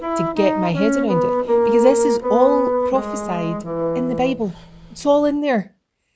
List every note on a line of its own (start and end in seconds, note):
0.00 0.35 E4
0.35 0.71 D#4
0.73 1.06 C#4
1.06 1.43 B3
1.47 2.20 A#3
2.21 2.92 B3
2.92 3.63 G#3
3.63 4.36 E3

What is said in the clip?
to get my head around it because this is all prophesied in the Bible. It's all in there.